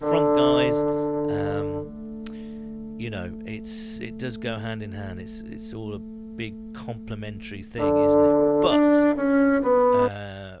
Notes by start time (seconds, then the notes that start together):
0.00 D3
1.84 A3
7.77 D3
8.69 D4
9.16 C#4
9.62 B3